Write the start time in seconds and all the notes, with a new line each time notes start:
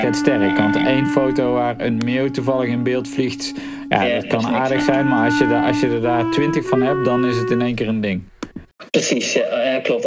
0.00 D4
1.71 C#4
4.70 D4
6.01 E4
6.64 F#4
6.73 G4
6.84 F#4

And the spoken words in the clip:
het sterk. Want één foto waar een meeuw toevallig in beeld vliegt, ja, Ja, dat dat kan aardig ja. zijn, maar als je, daar als je er daar twintig van hebt, dan is het in één keer een ding. Precies, ja, eh, klopt.